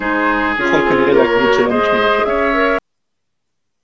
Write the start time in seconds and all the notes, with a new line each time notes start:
0.00 G#3 D#4 G#4 C5
0.56 C#4 F4 G#4
0.85 C4
1.11 A#3 A#4 C#5
1.41 F#4
1.67 G#3 G#4 C5 D#5
2.25 C#4 C#5 E5
2.53 A#4